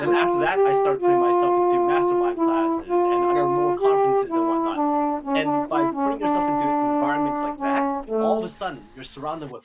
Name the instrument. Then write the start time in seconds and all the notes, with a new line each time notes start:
saxophone
0.00 F4
0.51 G4
0.97 F4
2.34 E4
2.84 F4
3.77 G4
4.26 E4
4.73 D4
5.21 C#4
5.42 D4
5.68 E4
5.92 C#4
6.17 D4
7.55 C#4
8.04 A3